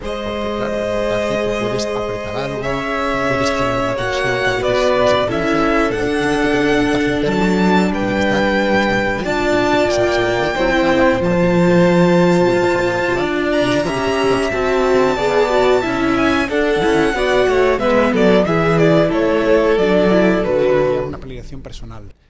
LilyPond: <<
  \new Staff \with { instrumentName = "violin" } { \time 4/4 \tempo 4 = 91 dis''1 | e''2 fis''4 d''4 | e''4 fis''2 a''4 | g''2 a''4 g''4~ |
g''4 a''2.~ | a''8 ais''4. a''2~ | a''8 gis''8 fis''2 e''8 d''8 | e''8 d''8 cis''4 d''4 b'4 | }
  \new Staff \with { instrumentName = "violin" } { \time 4/4 c''1 | cis''2. b'4 | a'1 | b'2 d''2 |
c''1 | d''4 e''2 d''4 | e''4 a'4 d''8 cis''8 b'8 a'8 | gis'4 a'2. | }
  \new Staff \with { instrumentName = "viola" } { \time 4/4 gis'1~ | gis'2 fis'2 | e'4 d'2.~ | d'2 f'2 |
e'4 f'2.~ | f'4 g'4 fis'4 gis'8 fis'8 | e'4 d'8 e'8 fis'4 b4 | e'2 d'8 e'8 fis'4 | }
  \new Staff \with { instrumentName = "cello" } { \time 4/4 gis1 | cis'2 ais4 b4 | cis'4 d'2 fis4 | g2 d'4 ais4 |
c'4 f2 f'4 | d'4 cis'4 c'4 b4 | cis'4 d'8 cis'8 b8 a8 gis8 fis8 | e4 a4 fis4 d4 | }
>>